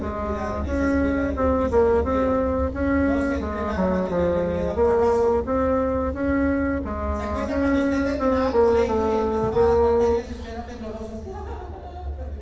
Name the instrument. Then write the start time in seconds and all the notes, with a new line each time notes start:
bassoon
0.00 G#3
0.65 C#4
1.35 C4
1.70 A#3
2.03 C4
2.73 C#4
3.40 G#3
3.76 F#3
4.09 F3
4.75 A#3
5.45 C4
6.13 C#4
6.84 G#3
7.48 C#4
8.18 C4
8.52 A#3
8.87 A3
9.53 A#3